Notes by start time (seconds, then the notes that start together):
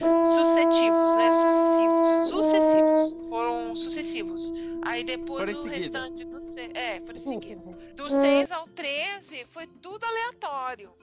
0.01 E4
2.33 D#4
3.10 E4
8.06 C#4